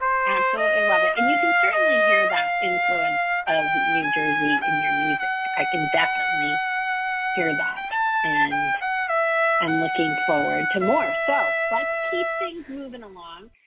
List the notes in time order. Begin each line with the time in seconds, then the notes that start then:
0.00 C5
0.56 D#5
1.16 F5
1.72 D#5
2.29 F5
3.46 G5
4.02 G#5
4.61 G5
5.19 F#5
7.76 G5
7.91 A5
8.50 G5
8.80 F#5
9.08 E5
9.67 F#5
10.80 E5